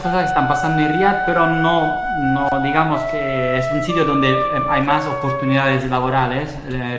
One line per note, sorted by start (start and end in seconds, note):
0.00 2.90 F#5
2.90 3.87 E5
3.88 4.84 D5
4.86 5.83 C#5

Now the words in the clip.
cosas que están pasando en Riyadh, pero no, no digamos que es un sitio donde eh, hay más oportunidades laborales, eh,